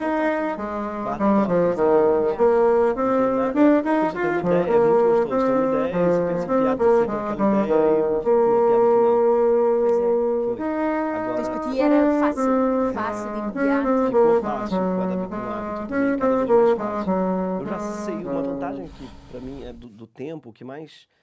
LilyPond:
\new Staff \with { instrumentName = "bassoon" } { \time 4/4 \tempo 4 = 102 dis'4 gis4 g8 f8 dis4 | ais4 c'4 d'8 dis'8 f'8 f8 | ais4 c'4 f4 c'8 ais8 | gis8 g8 dis4 ais2~ |
ais2 dis'2 | d'4 c'4 gis4 cis'8 c'8 | ais8 gis8 fis4 gis4 cis'8 c'8 | ais8 gis8 fis4 gis4 cis4 | }